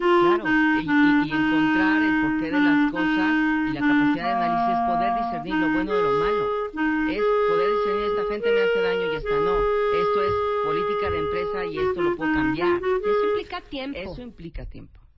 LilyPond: \new Staff \with { instrumentName = "clarinet" } { \time 4/4 \tempo 4 = 143 f'4 dis'4 d'4 dis'4~ | dis'2 d'4 dis'4~ | dis'4 d'4 ais2~ | ais4 dis'4 gis'2 |
dis'4 gis'2. | ais'2 gis'2~ | gis'1 | fis'8 f'8 dis'4 f'8 fis'8 gis'4 | }